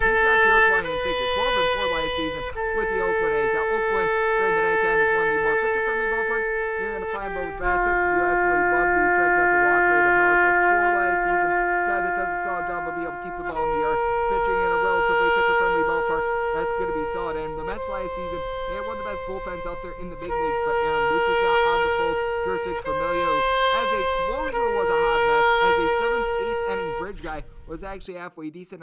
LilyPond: \new Staff \with { instrumentName = "oboe" } { \time 4/4 \tempo 4 = 71 a'4 b'2 a'4~ | a'1~ | a'8 g'8 f'2.~ | f'1 |
ais'1~ | ais'4 c''2. | ais'2. c''4~ | c''4 ais'2. | }